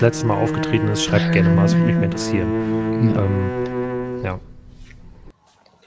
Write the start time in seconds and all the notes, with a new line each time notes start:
0.00 D#3
1.08 E3
2.12 A2
3.19 B2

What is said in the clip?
letzte Mal aufgetreten ist, schreibt gerne mal, es würde mich mehr interessieren. Ja. Ähm, ja.